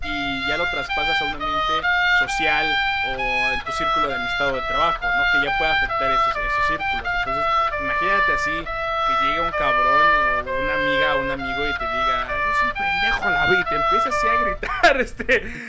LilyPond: \new Staff \with { instrumentName = "oboe" } { \time 4/4 \tempo 4 = 132 f''2 g''4 dis''4 | f''4 g''2 gis''4 | e''4 f''4 e''4 f''4 | g''4 e''4 d''4 g''8 f''8 |
e''4 d''2 e''4~ | e''4 d''2 c''4~ | c''4 f''4 e''4 d''4 | g''4 f''4 e''4 d''4 | }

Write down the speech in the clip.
Y ya lo traspasas a un ambiente social o en tu círculo de amistad o de trabajo, ¿no? Que ya puede afectar esos, esos círculos. Entonces, imagínate así que llegue un cabrón o una amiga o un amigo y te diga, eres un pendejo la vida, y te empieza así a gritar, este,